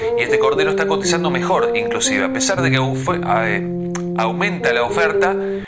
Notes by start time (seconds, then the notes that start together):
0.00 A#3
0.26 A3
0.53 G3
1.03 F3
1.54 A#3
2.03 C4
2.55 C3
3.07 F3
4.60 A#3
4.88 G#3
5.10 G3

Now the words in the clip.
y este cordero está cotizando mejor inclusive. A pesar de que eh, aumenta la oferta,